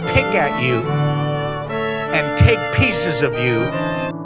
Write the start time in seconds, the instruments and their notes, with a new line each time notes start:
0.00 double bass F3, trombone D4, clarinet A4, violin F5
0.22 double bass G3
0.41 double bass A3, violin E5
0.67 trombone C#4
0.84 double bass D3, trombone F#4, violin D5
1.68 double bass A3, trombone A4, clarinet C#5, violin E5
2.05 double bass D4, clarinet D5, violin F5
2.90 double bass A#3, trombone A#4
3.32 double bass D#4, clarinet D#5, violin G5
3.71 double bass D4, trombone C5, violin A5
3.91 double bass C4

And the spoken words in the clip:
pick at you and take pieces of you